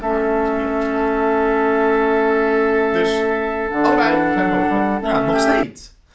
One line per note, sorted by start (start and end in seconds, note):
0.00 3.71 A3
0.00 3.71 C#4
0.00 5.32 A4
0.00 3.70 E5
3.70 4.02 D3
3.70 5.00 D4
3.70 4.99 F#5
4.02 4.34 E3
4.34 4.67 F#3
4.68 5.01 G3
5.00 5.63 A3
5.00 5.63 C#4
5.00 5.63 E5
5.32 5.63 G4